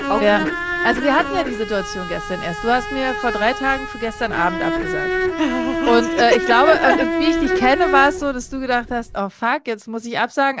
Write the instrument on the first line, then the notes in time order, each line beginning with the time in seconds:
cello
0.00 C#4
0.24 D#4
0.49 F4
0.98 D#4
1.22 C#4
1.47 G#4
4.33 E4
4.82 F#4
5.29 E4
6.25 F#4
6.76 E4
7.45 F#4
7.58 G4
7.69 F#4